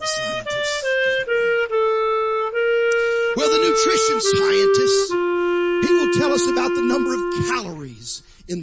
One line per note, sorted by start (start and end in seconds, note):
0.00 0.42 D#5
0.45 0.83 D5
0.83 1.25 C5
1.26 1.69 A#4
1.69 2.52 A4
2.52 3.36 A#4
3.39 4.23 A4
4.23 5.07 G4
5.08 7.61 F4